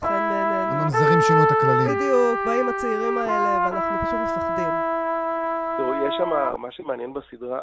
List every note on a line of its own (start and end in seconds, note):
0.03 0.92 E4
0.92 1.85 A4
1.85 3.26 G4
3.28 3.72 F4
3.72 6.53 E4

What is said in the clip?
חן בעינינו. הממזרים שינו את הכללים. בדיוק, באים הצעירים האלה, ואנחנו פשוט מפחדים. תראו, יש שם מה שמעניין בסדרה.